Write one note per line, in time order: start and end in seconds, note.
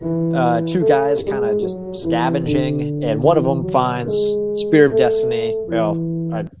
0.01 0.79 E3
0.79 1.20 A3
1.26 1.60 G#3
1.60 2.01 F#3
2.03 2.44 E3
2.45 3.23 D3
3.23 3.62 E3
3.62 4.02 F#3
4.05 4.86 G#3
4.90 5.67 A3
5.67 6.47 E3